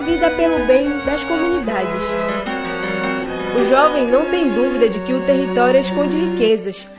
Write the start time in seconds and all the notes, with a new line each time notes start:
0.00 B3 D#4 B4 F#5
0.43 G#5
0.82 A#3 C#4 C#5 F#5
1.63 G#3 G#4 B4 E5
2.42 A#3 F#4 C#5 F#5
3.27 B3 D#5 G#5
4.07 C#4 F4 C#5
4.88 F#3 F#4 A#5
5.90 F4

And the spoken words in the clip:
vida pelo bem das comunidades. O jovem não tem dúvida de que o território esconde riquezas,